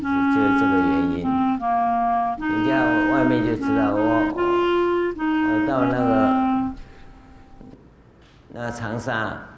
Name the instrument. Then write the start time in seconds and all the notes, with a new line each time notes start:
clarinet
0.00 C#4
1.19 C4
1.58 A#3
2.38 D#4
3.57 C#4
3.92 D#4
4.34 F4
5.15 D#4
5.72 C#4
5.95 C4